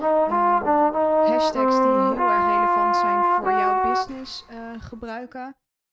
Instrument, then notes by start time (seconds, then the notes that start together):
trombone
0.00 D#4
0.30 F4
0.64 D4
0.92 D#4
1.54 C4
2.17 F4
3.45 F#4